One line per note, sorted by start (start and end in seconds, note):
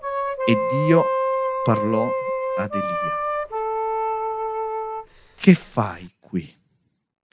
0.00 0.36 C#5
0.36 2.69 C5
2.69 3.47 D5
3.50 5.06 A4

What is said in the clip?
e Dio parlò ad Elia. Che fai qui?